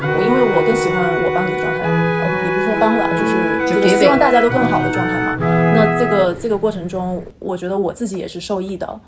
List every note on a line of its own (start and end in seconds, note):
0.00 1.82 D#3
0.00 1.80 F#4
0.00 4.93 B4
0.00 1.80 F#5
1.80 2.27 E3
1.80 2.24 G#4
1.80 3.59 G#5
2.24 2.72 F#3
2.24 2.69 F#4
2.71 3.16 G#3
2.71 4.50 E4
3.17 3.60 A3
3.59 4.49 B3
3.59 4.04 F#5
4.04 4.48 E5
4.49 5.38 B2
4.49 5.38 D#4
4.49 5.39 F#5
4.93 5.37 A4
5.38 6.28 E3
5.38 6.28 B3
5.38 6.29 G#4
5.38 6.31 E5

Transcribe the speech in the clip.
我因为我更喜欢我帮你的状态，呃，也不是说帮了，就是这个希望大家都更好的状态嘛。那这个这个过程中，我觉得我自己也是受益的。